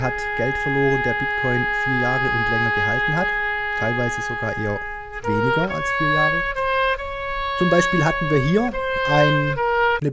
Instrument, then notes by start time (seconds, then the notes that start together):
oboe
0.00 G#4
5.23 A#4
5.68 C#5
6.55 C5
6.97 C#5
8.72 C5
9.56 A#4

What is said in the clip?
hat Geld verloren, der Bitcoin vier Jahre und länger gehalten hat. Teilweise sogar eher weniger als vier Jahre. Zum Beispiel hatten wir hier ein, eine